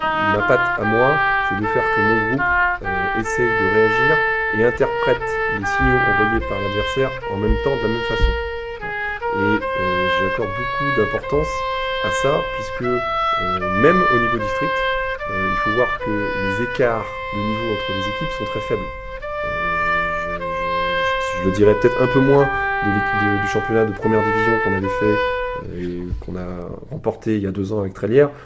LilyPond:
\new Staff \with { instrumentName = "oboe" } { \time 4/4 \tempo 4 = 75 dis'8 f'8 g'4 a'4 f'8 g'8 | a'2 ais'8 a'8 g'4 | c''4 ais'2 gis'8 ais'8 | c''4 cis''4 c''2 |
e''4 d''4 c''4 d''4 | b'4 c''2. | d''4. c''4. b'4 | g'2 a'4 b'4 | }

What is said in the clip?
ma patte à moi, c'est de faire que mon groupe euh, essaye de réagir et interprète les signaux envoyés par l'adversaire en même temps de la même façon. Et euh, j'accorde beaucoup d'importance à ça, puisque même au niveau district, il faut voir que les écarts de niveau entre les équipes sont très faibles. Je, le dirais peut-être un peu moins du championnat de première division qu'on avait fait euh, et qu'on a remporté il y a deux ans avec Trélière,